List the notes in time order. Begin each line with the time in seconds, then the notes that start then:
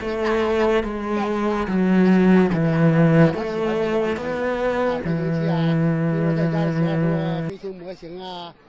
0.00 A3
0.83 G#3
1.67 F#3
2.53 E3
3.33 A3
4.16 B3
5.04 E3